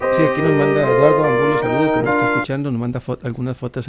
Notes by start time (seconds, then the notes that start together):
0.00 C4 G4 C5 D#5
0.38 G3 A#4
0.82 A3 F4 C5
1.21 A#3 A#4 D5
1.60 D#4 G5
2.05 D4 F4 F5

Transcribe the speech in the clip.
Sí, aquí nos manda Eduardo Angulo, saludos, que nos está escuchando, nos manda algunas fotos